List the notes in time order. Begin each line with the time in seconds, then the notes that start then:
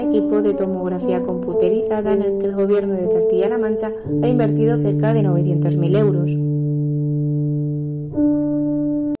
0.00 D4
0.50 C#4
1.00 B3
1.51 A3
2.03 G3
3.02 A3
4.05 D3
8.14 D4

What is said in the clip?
equipo de tomografía computerizada en el que el Gobierno de Castilla-La Mancha ha invertido cerca de 900.000 euros.